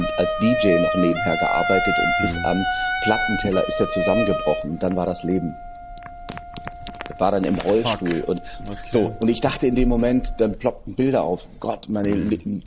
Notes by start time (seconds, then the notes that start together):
0.00 D#5
1.15 F5
2.33 F#5
3.52 D#5
4.67 F5